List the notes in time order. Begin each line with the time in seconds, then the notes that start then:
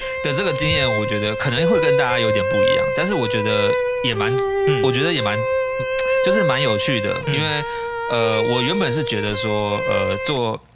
0.00 C5
1.55 B4
2.07 C5
3.09 B4
4.13 G4
5.15 C5
7.22 A#4
9.31 C5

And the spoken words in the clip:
的这个经验，我觉得可能会跟大家有点不一样，但是我觉得也蛮，嗯，我觉得也蛮，就是蛮有趣的，因为呃，我原本是觉得说呃做。